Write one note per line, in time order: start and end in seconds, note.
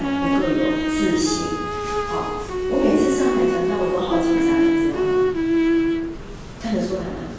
0.00 0.41 C#4
0.41 1.23 D#4
1.25 2.48 G#4
2.48 4.10 F#4
4.10 4.92 E4
4.94 5.34 F#4
5.34 6.16 E4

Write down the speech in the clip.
能够有自信。好，我每次上台讲到，我都好紧张，你知道吗？看得出来吗？